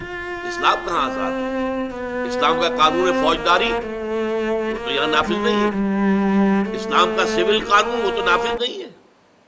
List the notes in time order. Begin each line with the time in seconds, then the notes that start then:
0.00 F4
0.95 C4
1.90 B3
2.84 C4
3.35 A#3
3.82 A3
4.76 A#3
5.26 G#3
5.72 G3
6.65 A3
7.62 A#3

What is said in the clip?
اسلام کہاں آزاد ہے؟ اسلام کا قانون فوجداری، وہ تو یہاں نافذ نہیں ہے۔ اسلام کا سول قانون، وہ تو نافذ نہیں ہے۔